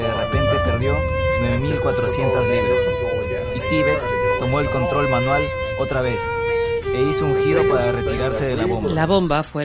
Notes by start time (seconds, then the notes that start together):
0.00 D5
0.81 C5
1.60 B4
3.60 C5
4.00 B4
4.40 C5
6.02 A#4
6.83 G4